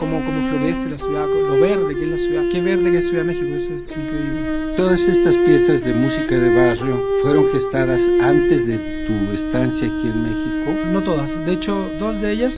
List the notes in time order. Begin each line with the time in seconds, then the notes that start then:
0.00 C4
0.99 G4
1.93 F4
3.89 D#4
4.85 F4
5.82 D#4
6.28 F4
6.79 G4
7.74 F4
8.69 D#4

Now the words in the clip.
Cómo, cómo florece la ciudad, lo verde que es la ciudad. Qué verde que es Ciudad de México, eso es increíble. Todas estas piezas de música de barrio fueron gestadas antes de tu estancia aquí en México. No todas, de hecho, dos de ellas